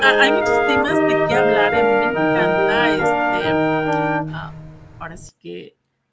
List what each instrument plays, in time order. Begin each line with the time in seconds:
0.00 tuba G#3, trombone D#4, clarinet C5, trumpet G#5
0.24 clarinet A#4, trumpet G5
0.41 tuba A#3, clarinet G#4, trumpet F5
0.66 trombone D4
0.86 tuba D#3, trombone D#4, clarinet G4, trumpet D#5
1.30 tuba G#3, clarinet C5, trumpet F5
1.71 tuba A#3, trombone D4, clarinet A#4
2.13 tuba D#3, trombone D#4, trumpet G5
2.36 tuba F3
2.56 tuba G3
2.77 tuba D#3
2.98 tuba A#3, trombone D4, trumpet F5
3.39 tuba D#3, trombone D#4, trumpet G5
3.84 trombone D4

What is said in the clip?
a- hay muchos temas de qué hablar a mí me encanta este ah, ahora sí que